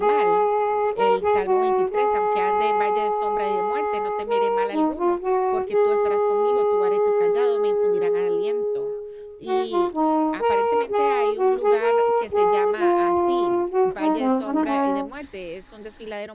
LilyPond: \new Staff \with { instrumentName = "saxophone" } { \time 4/4 \tempo 4 = 127 gis'2 ais'8 gis'8 fis'4 | gis'1~ | gis'4 ais'4 dis'8 f'8 fis'4 | gis'1~ |
gis'1 | fis'8 f'8 dis'4 ais'4 gis'4 | fis'8 gis'8 ais'4 gis'4 f'4~ | f'4 fis'8 dis'8 c'8 cis'16 dis'16 cis'4 | }